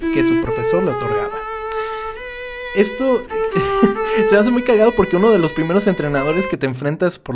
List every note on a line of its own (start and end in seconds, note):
0.02 0.45 E4
0.45 0.88 A4
0.88 1.30 G#4
1.30 2.16 A4
2.16 3.25 B4
3.30 3.51 A4
3.51 3.95 G4
3.95 4.38 A4
4.38 6.14 B4
6.15 6.54 C5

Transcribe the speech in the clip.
profesor le otorgaba. Esto se me hace muy cagado porque uno de los primeros entrenadores que te enfrentas, por